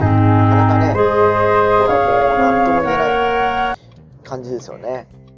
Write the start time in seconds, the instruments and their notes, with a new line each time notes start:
0.00 tuba G#2, clarinet C4, flute D#4 G#4
0.93 tuba G#3, clarinet G#4, flute C5 D#5
1.87 tuba C#4, flute C#5 F5
2.35 tuba C4
2.82 tuba A#3, clarinet A#4, flute F#5